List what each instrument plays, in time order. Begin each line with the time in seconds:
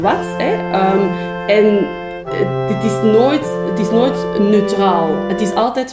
0.01 double bass F3, horn F4 A4, clarinet C5
2.23 double bass C3, horn G4 C5, clarinet E5
3.40 double bass F3, horn A4, clarinet D5
4.53 double bass G3, horn G4 B4
5.07 horn F4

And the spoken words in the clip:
wat. Hè? Um, en het, is nooit, het is nooit neutraal. Het is altijd